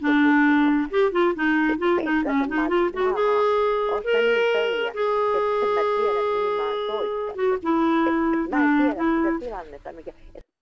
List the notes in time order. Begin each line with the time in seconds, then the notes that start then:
0.00 D4
0.90 G4
1.12 F4
1.35 D#4
1.78 F4
2.03 D#4
2.24 C#4
2.47 D#4
2.67 F4
2.93 F#4
3.13 G#4
4.03 A#4
4.93 G#4
7.35 F#4
7.62 E4
8.49 D4
8.95 E4